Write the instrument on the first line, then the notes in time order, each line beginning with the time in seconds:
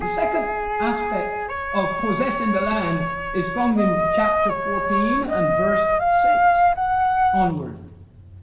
flute
0.00 G#4
1.48 C#5
3.75 D#5
4.49 C#5
5.27 D#5
5.99 F5
6.75 F#5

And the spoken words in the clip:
The second aspect of possessing the land is found in chapter 14 and verse 6 onward.